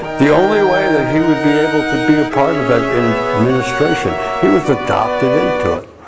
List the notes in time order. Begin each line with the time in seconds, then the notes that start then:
0.00 D#3 D#4 A#4 G5
1.16 D#4 F#5
2.30 C#4 G#4 C#5 E5
2.92 B3
3.48 A#3 F#4 F#5
4.07 E5
4.63 B3 B4 D5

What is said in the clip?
The only way that he would be able to be a part of that administration, he was adopted into it.